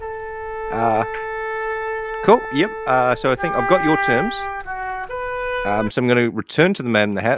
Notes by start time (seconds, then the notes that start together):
0.00 A4
3.37 G4
4.64 F#4
5.09 B4